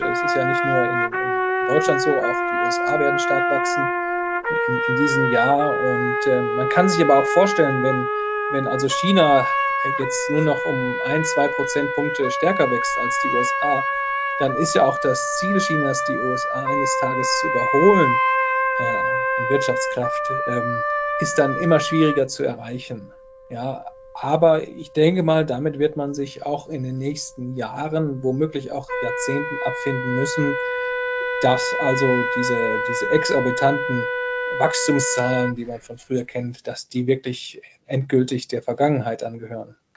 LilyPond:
\new Staff \with { instrumentName = "trumpet" } { \time 4/4 \tempo 4 = 54 f'4 fis'4 f'2 | ais'4 gis'2. | cis''4 b'2 cis''4~ | cis''4 d''2 c''4~ |
c''2 d''2 | c''1~ | c''2 b'2~ | b'1 | }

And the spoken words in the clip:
Es ist ja nicht nur in, in Deutschland so, auch die USA werden stark wachsen in, in diesem Jahr. Und äh, man kann sich aber auch vorstellen, wenn, wenn also China jetzt nur noch um ein, zwei Prozentpunkte stärker wächst als die USA, dann ist ja auch das Ziel Chinas, die USA eines Tages zu überholen äh, an Wirtschaftskraft ähm, ist dann immer schwieriger zu erreichen. Ja, aber ich denke mal, damit wird man sich auch in den nächsten Jahren, womöglich auch Jahrzehnten abfinden müssen, dass also diese, diese exorbitanten Wachstumszahlen, die man von früher kennt, dass die wirklich endgültig der Vergangenheit angehören.